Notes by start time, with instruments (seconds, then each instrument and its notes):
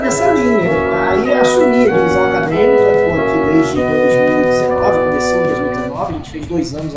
0.00 tuba C#4, trombone E4, horn G#4, trumpet E5
0.62 tuba A#3, trombone C#4, horn F#4
1.24 tuba B3, trumpet D#5
1.31 trombone B3
1.60 trumpet E5
1.86 tuba A#3, trombone C#4, trumpet F#5
2.50 tuba G#3, trombone B3, horn G#4, trumpet E5
3.13 tuba A#3, trombone C#4, horn F#4
3.75 trombone B3, tuba B3, trumpet D#5
4.69 trumpet D5